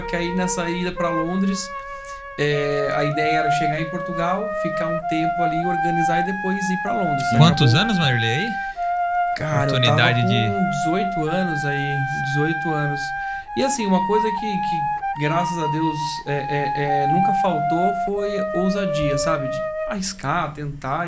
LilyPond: \new Staff \with { instrumentName = "flute" } { \time 4/4 \tempo 4 = 96 ais'4. c''8 cis''2 | dis''4 f''4 cis''4 dis''4 | f''4 g''4 gis''4 f''4 | g''2 f''4 dis''4 |
f''2 g''2~ | g''4. gis''8 ais''4 gis''4 | g''16 ais''4.~ ais''16 gis''4 g''4 | f''4 dis''4 d''4 dis''4 | }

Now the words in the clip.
que aí nessa ida para Londres, é, a ideia era chegar em Portugal, ficar um tempo ali, organizar e depois ir para Londres. Quantos Acabou- anos, Marilei? aí? Cara, Oportunidade eu de- tava com 18 anos aí, 18 anos. E assim, uma coisa que, que graças a Deus, é, é, é, nunca faltou foi ousadia, sabe? De arriscar, tentar